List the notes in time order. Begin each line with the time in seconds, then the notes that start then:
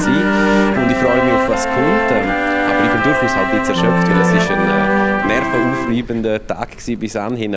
0.00 G3 D4 A#4
0.75 C4 G4 E5
1.51 A3 A4 F5
2.23 B3 D4 G4
2.98 C4 E5
3.74 F3 A4 D5
4.12 B3
4.29 A3
4.46 G3 B3 G4
5.18 C3 E4 C5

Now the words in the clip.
zu sein. Und ich freue mich auf was kommt. Ähm, aber ich bin durchaus auch ein bisschen erschöpft, weil es ist ein äh, nervenaufreibender Tag war bis anhin.